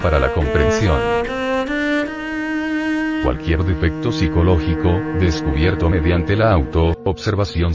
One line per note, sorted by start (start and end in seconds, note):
0.00 0.40 A#3
0.43 0.83 A3
0.83 1.24 A#3
1.27 1.67 C4
1.67 2.06 D4
2.06 3.30 D#4
3.31 6.93 D#3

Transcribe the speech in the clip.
para la comprensión. Cualquier defecto psicológico, descubierto mediante la auto-observación